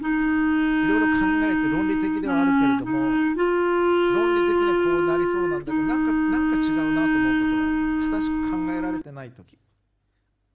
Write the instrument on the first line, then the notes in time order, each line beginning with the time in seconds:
clarinet
0.00 D#4
2.23 C#4
2.82 D#4
3.35 F4
5.67 D#4